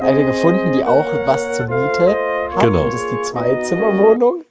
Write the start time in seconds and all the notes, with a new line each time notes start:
0.00 C4 G#4 C5 D#5
0.83 A#3 A#4 C#5 F#5
1.67 A3 F4 C5 F5
2.06 D#5
2.49 A#3 A#4 C#5
2.92 G#4
3.32 B3 D#4 F#4 D#5
3.76 A#3 C#4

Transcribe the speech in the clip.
eine gefunden, die auch was zur Miete hat. Genau. Und das ist die Zweizimmerwohnung.